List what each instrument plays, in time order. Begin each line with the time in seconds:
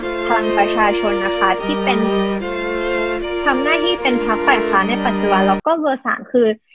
0.00 cello A3, viola F4, violin C5 F5
0.41 violin D#5
0.78 cello A#3, violin A#4 D5
1.58 cello G3, viola G4, violin D#5
2.39 cello A3, viola F4, violin C5 F5
3.20 cello A#3, violin A#4 D5
3.98 violin F4 A#4
4.04 viola D4
4.41 cello A3
4.80 cello G3, violin A#4 D#5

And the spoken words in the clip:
พลังประชาชนนะคะ ที่เป็นทำหน้าที่เป็นพรรคฝ่ายค้านในปัจจุบัน แล้วก็เบอร์สามคือ